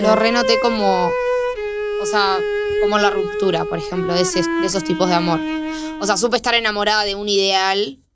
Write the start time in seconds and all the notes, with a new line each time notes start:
0.00 C5
0.78 B4
1.55 G#4
3.94 F#4
4.33 E4
4.73 D#4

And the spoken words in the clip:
lo renoté como, o sea, como la ruptura, por ejemplo, de, ese- de esos tipos de amor. O sea, supe estar enamorada de un ideal